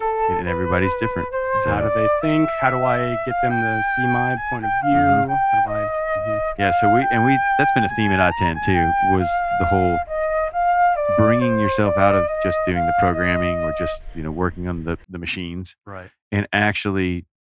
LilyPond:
\new Staff \with { instrumentName = "flute" } { \time 4/4 \tempo 4 = 137 a'4 b'2 c''4 | d''4 e''2~ e''8 f''8 | g''2 gis''8 g''8 f''4 | g''4 dis''2 f''4 |
g''2 gis''4 ais''8 gis''8 | g''4 f''2 dis''4 | f''4 d''4 c''4 d''4 | dis''4 f''4 dis''2 | }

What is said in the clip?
and, and everybody's different. So how do they think how do i get them to see my point Mm-hmm. of view how do i Mhm. Yeah, so we and we that's been a theme at I ten too was the whole bringing yourself out of just doing the programming or just you know working on the the machines right and actually